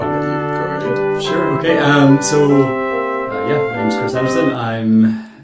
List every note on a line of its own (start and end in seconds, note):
0.00 0.79 D3
0.00 1.24 D4
0.00 0.83 F#4
0.00 0.82 A4
0.79 1.20 G3
0.79 1.24 B4
0.85 1.66 G4
1.25 1.44 F#3
1.25 1.66 E4
1.25 1.66 C5
1.44 1.65 E3
1.66 2.06 F#3
1.66 2.48 D4
1.66 2.06 A4
1.66 2.08 D5
2.06 2.47 G3
2.06 3.30 G4
2.06 2.48 B4
2.48 3.74 C4
2.48 2.90 C4
2.48 3.30 E5
2.90 3.29 A#3
3.29 3.70 A3
3.29 3.72 A4
3.29 4.13 F5
3.71 4.12 B3
3.71 4.12 D4
3.71 4.55 G4
4.12 4.54 C4
4.12 4.55 C4
4.12 4.55 D#5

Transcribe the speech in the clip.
I'll let you go ahead. Sure. Okay. Um. So, uh, yeah, my name's Chris Henderson. I'm